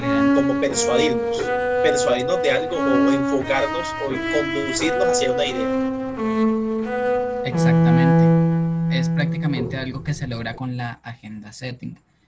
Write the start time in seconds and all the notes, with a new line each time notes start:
0.00 C#4
0.73 A#3
1.41 B3
2.73 C#4
3.42 D#4
4.12 E4
4.82 B3
5.49 C4
6.17 A3
6.85 B3
7.52 E3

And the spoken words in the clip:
como persuadirnos? Persuadirnos de algo o enfocarnos o conducirnos hacia una idea. Exactamente. Es prácticamente algo que se logra con la agenda setting.